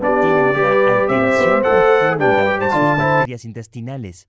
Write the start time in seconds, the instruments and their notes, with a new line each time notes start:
0.00 tuba B3, trombone D4, horn G4, trumpet D5
0.53 tuba G3, trombone G4, horn B4
1.07 tuba C4, horn C5, trumpet E5
1.38 tuba B3
1.63 tuba A3, trombone A4, trumpet F#5
2.18 tuba G3, trombone D4, horn B4, trumpet G5
2.45 trombone G4
2.59 horn C5, trumpet A5
2.70 tuba D3, trombone F4, horn D5
2.99 trombone E4, horn C5